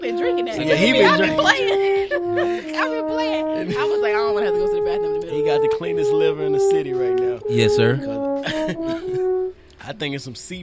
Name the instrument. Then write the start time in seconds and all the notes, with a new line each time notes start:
horn
0.00 F4
0.50 D#4
1.54 G4
2.10 F4
2.61 D#4
3.66 G#4
5.28 A4
5.82 G#4
6.37 G4
6.84 F#4
7.41 G#4
7.95 C#4
8.46 D#4
8.74 E4
9.01 F#4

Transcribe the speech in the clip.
been drinking that? Yeah, he at been I've drinking. playing. I've been playing. I was like, I don't want to have to go to the bathroom in the middle. He got the cleanest liver in the city right now. Yes, sir. Cause I think it's some sea